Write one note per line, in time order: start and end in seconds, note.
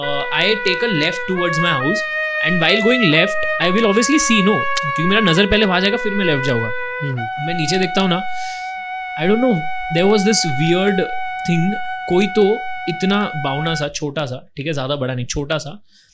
0.02 1.36 B4
1.36 1.80 C#5
1.80 2.67 D#5
2.67 3.12 E5
3.15 3.60 D#5
3.60 5.35 C#5
5.35 7.14 B4
7.16 13.87 F#5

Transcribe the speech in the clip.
I take a left towards my house and while going left I will obviously see no क्योंकि मेरा नज़र पहले वहाँ जाएगा फिर मैं लेफ़्ट जाऊँगा हम्म, मैं नीचे देखता हूँ ना I don't know there was this weird thing कोई तो इतना बाउना सा छोटा सा ठीक है ज़्यादा बड़ा नहीं छोटा सा